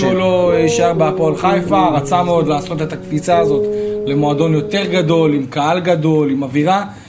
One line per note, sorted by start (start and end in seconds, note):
0.00 0.46 C#4
0.47 0.93 A#3
0.93 1.40 F#3
1.41 1.65 F3
1.66 1.89 D#3
1.89 2.35 C#3
2.35 3.29 F#3
3.31 5.42 G#3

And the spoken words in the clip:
שהוא לא יישאר בהפועל חיפה, רצה מאוד לעשות את הקפיצה הזאת למועדון יותר גדול, עם קהל גדול, עם אווירה,